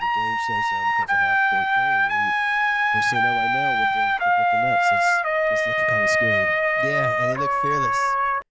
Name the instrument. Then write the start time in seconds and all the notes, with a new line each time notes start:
trumpet
0.00 A#5
1.07 G5
2.09 G#5
3.14 G5
4.20 F5
5.24 D#5
7.36 C#5